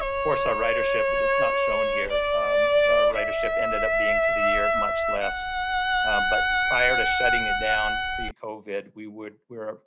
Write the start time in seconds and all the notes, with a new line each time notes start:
0.00 C#5
2.09 D5
3.15 E5
5.20 F#5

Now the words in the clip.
course, our ridership is not shown here. Um, our ridership ended up being for the year much less. Um, but prior to shutting it down pre-COVID, we would, we